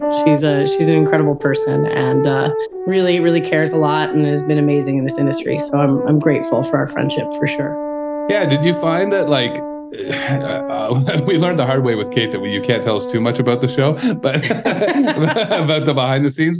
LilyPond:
\new Staff \with { instrumentName = "horn" } { \time 4/4 \tempo 4 = 132 d'4 g'2 a'4~ | a'2 fis'2~ | fis'2. e'4 | d'8 cis'8 b8 e'4. d'4~ |
d'1~ | d'2 cis'2 | b1~ | b1 | }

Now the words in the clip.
She's a she's an incredible person and uh, really really cares a lot and has been amazing in this industry. So I'm I'm grateful for our friendship for sure. Yeah. Did you find that like uh, we learned the hard way with Kate that we, you can't tell us too much about the show, but about the behind the scenes.